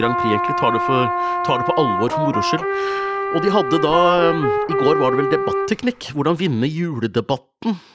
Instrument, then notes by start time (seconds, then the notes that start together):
trombone
0.00 F4
2.09 D#4
2.33 F4
2.60 G4
3.91 F4
4.18 G4
4.41 G#4
4.69 G4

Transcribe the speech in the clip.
Grand Prix, egentlig. Tar det, for, tar det på alvor for moro skyld. Og de hadde da um, I går var det vel debatteknikk. Hvordan vinne juledebatten.